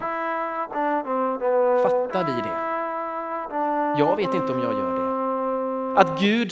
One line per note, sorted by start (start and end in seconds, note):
0.00 0.69 E4
0.73 1.05 D4
1.05 1.40 C4
1.40 2.09 B3
2.09 3.49 E4
3.49 4.19 D4
4.21 6.27 C4